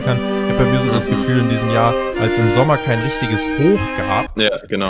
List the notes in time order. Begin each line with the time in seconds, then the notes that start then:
0.00 G3 B3 G4 D5
1.06 C4 D#5
1.58 G4 C5
2.12 D4 F4 A#4 F5
2.67 D#4 G5
3.73 C4 C5 G#5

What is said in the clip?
kann. Ich habe bei mir so mhm. das Gefühl in diesem Jahr, weil es im Sommer kein richtiges Hoch gab, ja, genau.